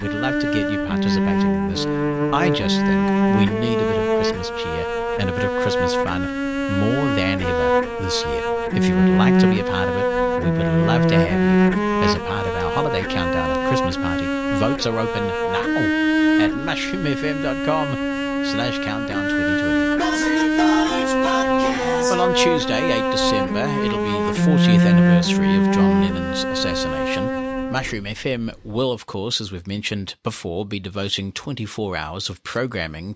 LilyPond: \new Staff \with { instrumentName = "cello" } { \time 4/4 \tempo 4 = 69 d'4 g4 d4 g4 | a4 ais4 b4 cis'4~ | cis'8 b8 ais4 fis4 b4 | e4 fis8 gis8 ais4 c'4 |
cis'4 ais4 dis'4 cis'4~ | cis'2 d'4 dis'4 | c'4 b4 c'4 gis4 | f4 g4 c'2 | }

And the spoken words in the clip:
We'd love to get you participating in this. I just think we need a bit of Christmas cheer and a bit of Christmas fun more than ever this year. If you would like to be a part of it, we would love to have you as a part of our holiday countdown and Christmas party. Votes are open now at mushroomfm.com slash countdown 2020. Mouse in the Large Podcast. Well, on Tuesday, 8 December, it'll be the 40th anniversary of John Lennon's assassination. Mushroom FM will, of course, as we've mentioned before, be devoting 24 hours of programming